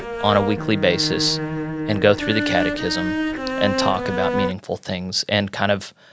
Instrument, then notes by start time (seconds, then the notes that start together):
cello
0.00 A#3
0.56 D#3
2.18 D4
2.76 D#4
3.36 C4
3.95 B3